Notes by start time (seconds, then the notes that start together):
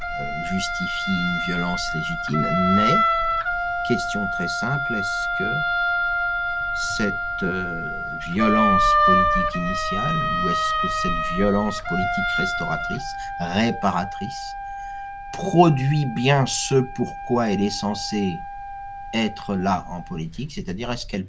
0.00 F5
2.32 E5
3.44 F5
8.39 D5
9.51 D#5
11.84 F5
12.98 G5